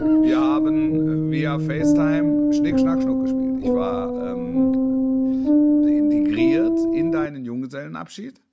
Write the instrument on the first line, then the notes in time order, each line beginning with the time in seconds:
tuba
0.00 D#4
0.88 D#3
1.79 D4
2.71 C4
3.64 B3
4.53 C4
5.44 D4
6.36 E4